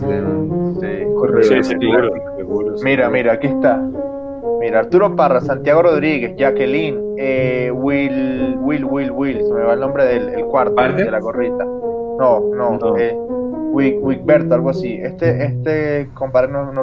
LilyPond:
\new Staff \with { instrumentName = "tuba" } { \time 4/4 \tempo 4 = 122 cis8 dis8 f8 fis8 gis4 c'4 | cis'4 gis4 cis'4 c'4 | cis'4 ais4 f4 cis4 | fis4 gis2 cis4 |
cis'4 c'4 cis'4 gis4 | cis'8 b8 ais8 gis8 fis4 b4 | ais4 gis4 ais4 b8 dis'8 | gis8 fis8 e4 fis4 b,4 | }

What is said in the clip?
weón. Sí. Corredor Sí, seguro, seguro, Mira, seguro. mira, aquí está. Mira, Arturo Parra, Santiago Rodríguez, Jacqueline, eh, Will, Will, Will, Will, se me va el nombre del el cuarto de la gorrita. No, no, No. eh, Wick- algo así. Este, este compadre no, no